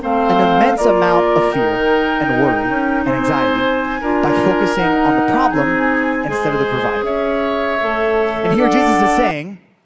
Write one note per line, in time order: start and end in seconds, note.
0.00 0.78 A3
0.00 0.76 C4
0.00 0.76 C5
0.00 0.77 F5
0.76 1.53 A#3
0.76 1.54 F4
0.76 3.04 A#4
0.76 1.52 D5
1.52 2.28 D#3
1.52 4.01 D#4
1.52 3.04 G5
2.28 2.66 D#4
2.69 3.05 C#4
3.05 4.00 C4
3.05 4.00 C5
3.05 4.77 G#5
4.00 4.77 D4
4.00 4.76 F4
4.00 5.49 A#4
4.76 6.27 D#4
4.76 5.52 D#4
4.76 5.51 F#5
5.49 6.27 C4
5.49 6.25 G#4
5.49 7.03 G#5
6.27 7.02 G#3
6.27 7.78 G#4
6.27 7.05 C5
7.02 7.78 C#4
7.02 8.57 C#5
7.02 8.56 E5
7.81 8.56 A3
7.81 9.31 A4
8.56 9.31 D4
8.56 9.31 D5
8.56 9.31 F#5